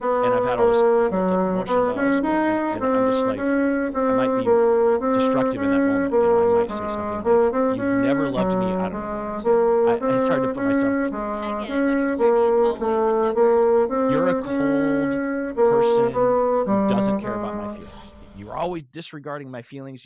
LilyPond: \new Staff \with { instrumentName = "bassoon" } { \time 4/4 \tempo 4 = 108 b4 ais4 fis4 b8 cis'8 | dis'4 c'4 cis'4 c'4 | ais4 c'4 cis'4 ais4 | gis4 ais8 c'8 cis'4 fis4 |
gis4 ais4 c'4 cis'4 | gis4 cis'4 ais4 a4 | ais4 c'4 cis'2 | ais4 b4 g4 gis4 | }